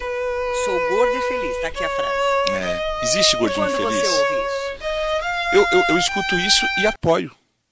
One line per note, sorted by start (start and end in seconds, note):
0.00 1.71 B4
1.74 2.61 C#5
2.62 3.46 D#5
3.46 4.77 C#5
4.80 5.21 D#5
5.21 6.07 F5
6.07 6.94 G5